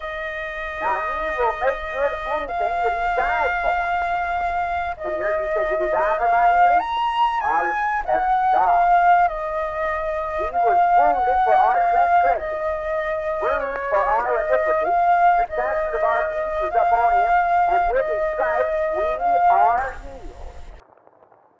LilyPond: \new Staff \with { instrumentName = "flute" } { \time 4/4 \tempo 4 = 97 dis''1 | f''1 | dis''2 f''4 ais''4 | gis''4 fis''4 f''4 dis''4~ |
dis''4 f''4 fis''4 f''4 | dis''2 cis''4 dis''4 | f''4 dis''2 f''4~ | f''4 dis''2 f''4 | }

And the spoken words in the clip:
Now, He will make good anything that He died for. And here you say, Did He die for my healing? I'll ask God. He was wounded for our transgression, bruised for our iniquity. The chastisement of our peace was upon Him, and with His stripes we are healed.